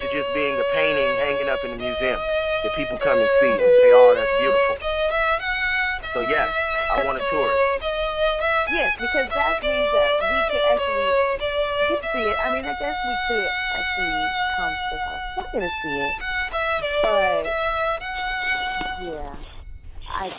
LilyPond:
\new Staff \with { instrumentName = "violin" } { \time 4/4 \tempo 4 = 100 cis''2. dis''4~ | dis''4 cis''4 b'4 cis''4 | dis''8 e''8 fis''4 e''2 | cis''4 dis''4 e''8 gis''8 fis''8 e''8 |
d''4 e''8 d''8 cis''4 d''4 | e''4 fis''2.~ | fis''2 a''4 fis''8 e''8 | d''4 e''4 fis''2 | }